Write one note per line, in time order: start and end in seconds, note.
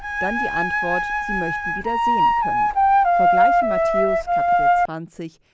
0.00 1.82 G#5
1.84 2.42 A#5
2.42 2.72 G#5
2.74 3.04 G5
3.04 3.61 F5
3.61 4.22 E5
4.26 4.85 F5